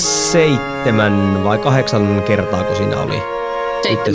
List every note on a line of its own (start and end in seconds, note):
0.00 0.52 D#3
0.00 3.07 G#4
0.00 2.03 C#5
0.00 1.06 F5
0.52 1.03 C#3
1.04 3.08 G#3
1.04 3.09 D#5
2.07 3.06 C5
3.06 4.07 A#3
3.06 4.07 F4
3.06 4.07 A#4
3.06 4.07 C#5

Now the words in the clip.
seitsemän vai kahdeksan kertaa, kun siinä oli. Seitsemän.